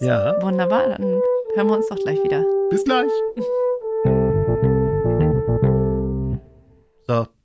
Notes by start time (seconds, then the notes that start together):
0.00 D5
0.48 C5
0.98 B4
1.44 A4
1.91 G4
2.87 A4
3.36 B4
3.81 A4